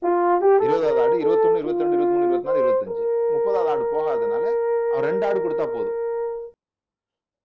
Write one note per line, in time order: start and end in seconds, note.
0.02 0.41 F4
0.41 0.59 G4
0.59 0.79 A4
0.82 1.20 A#4
1.20 1.61 A4
1.64 2.44 F4
2.44 2.85 C5
2.87 6.54 A#4